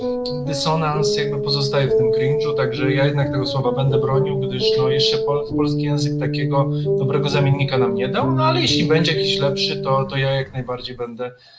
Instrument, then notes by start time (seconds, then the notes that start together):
tuba
0.00 B3
0.45 C#4
0.93 G#3
1.87 A3
2.75 D3
3.21 D4
3.43 C#4
3.64 B3
3.89 A3
4.11 G3
4.58 A3
5.50 D3
6.84 G3
7.30 F#3
7.73 G3
8.21 C3
8.66 D3
9.11 G3